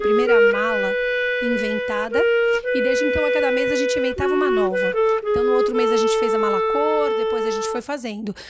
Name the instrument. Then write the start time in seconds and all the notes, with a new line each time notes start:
clarinet
0.00 G#4
0.26 A#4
0.52 B4
2.10 A#4
2.63 B4
4.16 F#4
4.70 B4
4.94 A4
5.22 G#4
5.71 A4